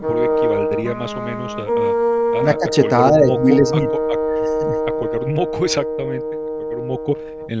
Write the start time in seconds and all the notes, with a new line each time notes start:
0.00 D#3
0.83 G#3
1.66 A#3
2.50 D#3